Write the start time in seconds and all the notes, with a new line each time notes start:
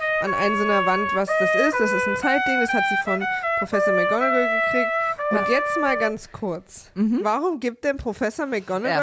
0.00 D#5
0.26 C#5
1.27 D#5
1.72 B4
2.22 F#5
2.67 G5
3.06 E5
3.20 F#5
3.42 E5
3.72 D5
4.19 E5
5.18 D5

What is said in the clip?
an einer so einer Wand, was das ist. Das ist ein Zeitding, das hat sie von Professor McGonagall gekriegt. Und Ja. jetzt mal ganz kurz. Warum gibt denn Professor McGonagall Ja.